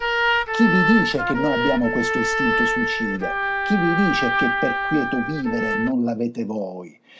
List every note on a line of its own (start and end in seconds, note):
0.00 0.45 A#4
0.46 1.15 A4
1.17 1.33 F4
1.33 1.79 A#4
1.82 3.19 A4
3.20 5.44 G4
5.44 5.90 A4